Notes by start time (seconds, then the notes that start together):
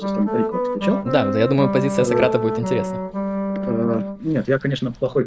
0.00 G3
0.24 A3
0.50 B3
0.80 G3
1.04 C4
1.57 G3
2.08 A3
2.61 F#3
3.12 G3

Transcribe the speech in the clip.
со стороны Карикова отвечал. Да, я думаю, позиция э, Сократа будет интересна. Э, нет, я, конечно, плохой